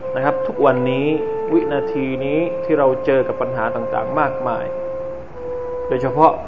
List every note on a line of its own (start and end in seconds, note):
0.00 0.53 C5
0.53 1.01 B4
1.01 2.08 A4
2.10 5.31 C5
5.32 6.39 B4